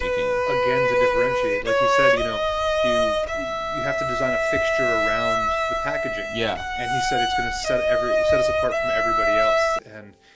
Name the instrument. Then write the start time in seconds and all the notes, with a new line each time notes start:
violin
0.00 B4
1.66 C#5
2.17 D#5
3.28 E5
6.56 F#5
7.64 D#5
8.72 E5